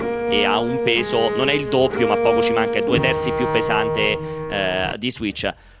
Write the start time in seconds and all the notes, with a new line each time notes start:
0.00 A#3
0.97 G#3
1.96 A#3
2.95 D#3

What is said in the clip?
e ha un peso, non è il doppio ma poco ci manca, è due terzi più pesante eh, di Switch.